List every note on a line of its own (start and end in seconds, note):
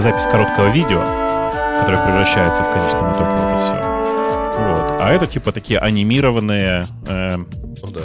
0.00 0.75 B3
0.00 0.77 D4
0.00 0.75 B4
0.00 0.75 G5
0.75 1.50 C#4
0.75 1.53 E4
0.75 2.25 A4
0.75 1.52 E5
1.51 1.88 D4
1.51 3.78 D4
1.51 3.01 F#5
1.92 2.26 C#4
2.26 2.64 B3
2.26 3.76 B4
2.66 3.03 A3
3.01 3.76 G3
3.01 4.14 E5
3.76 4.51 A3
3.76 4.53 C#4
3.76 5.26 A4
4.14 5.27 D5
4.52 5.27 D3
4.52 5.29 F#4